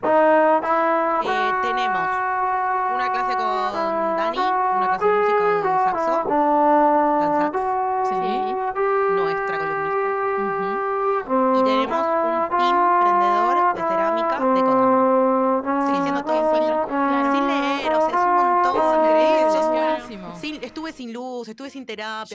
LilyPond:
\new Staff \with { instrumentName = "trombone" } { \time 4/4 \tempo 4 = 96 dis'4 e'4 fis'2~ | fis'2 e'4 fis'4 | gis'4 fis'8 e'8 d'2 | fis'2 g'2~ |
g'2 c'4 e'4 | f'2 e'4 c'4~ | c'4 cis'4 dis'4 cis'4~ | cis'8 dis'8 f'4 dis'2 | }